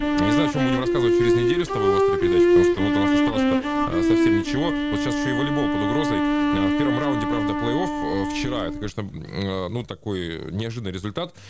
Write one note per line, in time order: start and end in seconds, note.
0.00 0.53 D4
0.53 0.81 C4
0.83 1.66 F4
1.68 2.19 G4
2.19 2.75 F4
2.77 3.32 D4
3.32 3.60 C4
3.62 3.90 D4
3.91 4.44 E4
4.44 8.89 D4